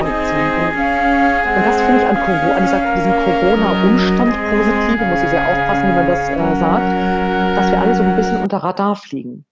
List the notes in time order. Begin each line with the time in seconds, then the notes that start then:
0.00 C4 D#4 G#4 D#5
0.73 C#4 F5
1.44 G#3 C4 F#5
2.14 C#4 F5
2.84 A#3 A#4
3.55 F#3 D#5
4.26 G#3 C4 G#4
4.97 C#3 C#4 F5
6.37 F#3 A#4 F#5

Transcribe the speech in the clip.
vollziehen. Denn, und das finde ich an, Corona, an dieser, diesem Corona-Umstand positiv. Man muss sehr aufpassen, wie man das äh, sagt, dass wir alle so ein bisschen unter Radar fliegen.